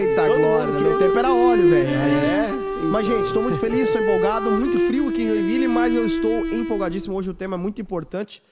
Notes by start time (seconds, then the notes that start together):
0.00 A4
0.62 G4
1.24 F4
1.85 D4
2.48 G4
3.69 A4
4.31 G4
4.65 F4
4.94 E4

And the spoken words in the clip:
Eita, Todo glória. Meu saber. tempo era óleo, velho. É. Então. Mas, gente, estou muito feliz, estou empolgado. Muito frio aqui em Joinville, mas eu estou empolgadíssimo. Hoje o tema é muito importante.